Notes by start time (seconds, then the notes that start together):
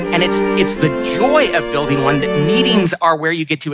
0.00 G3 D4 G4 A#4
0.74 A3 C4 F4 C5
1.47 A#3 D5
1.84 G4
2.18 F#3 A3 A4